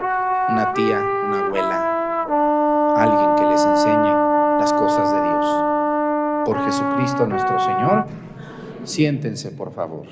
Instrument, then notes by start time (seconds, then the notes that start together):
trombone
0.00 F#4
0.73 G4
1.53 E4
2.27 D4
6.52 C#4
7.29 F#4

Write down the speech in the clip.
una tía, una abuela, alguien que les enseñe las cosas de Dios. Por Jesucristo nuestro Señor, siéntense por favor.